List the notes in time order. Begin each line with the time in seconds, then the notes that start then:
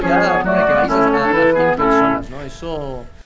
0.00 F3 C#4 G#4 C#5
0.24 B3
0.42 F#3 A3 F#4 D5
0.67 G#3 B3
0.86 A3 C#4 E4 C#5
1.12 A4
1.25 D4
1.31 E3 E4 B4
1.54 B3 G#4
1.75 A2 C#4 E4 A4